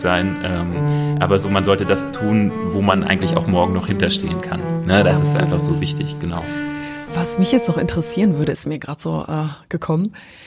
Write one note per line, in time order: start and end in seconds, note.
0.00 0.71 D4
0.73 1.43 D3
1.43 1.79 D4
1.82 2.13 C#4
2.13 2.49 B3
2.49 2.84 A3
2.84 3.20 G3
3.21 3.53 E3
3.53 3.88 A3
3.90 4.25 G3
4.25 4.59 F#3
4.59 4.95 E3
4.96 6.37 D3
6.40 7.07 D4
7.07 8.49 A#3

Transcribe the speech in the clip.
sein, ähm, aber so man sollte das tun, wo man eigentlich auch morgen noch hinterstehen kann. Ne? Das ist Absolut. einfach so wichtig, genau. Was mich jetzt noch interessieren würde, ist mir gerade so äh, gekommen.